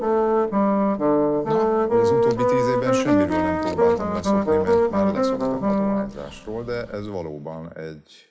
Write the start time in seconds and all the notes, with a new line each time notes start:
0.00 A3
0.51 G3
0.97 D3
1.44 A3
1.88 A#3
2.36 B3
2.85 C4
3.04 D4
3.28 D#4
3.76 A#3
3.97 G#3
4.24 G3
4.45 D#3
4.65 A#3
4.92 G3
5.14 C4
5.37 C3
5.60 G3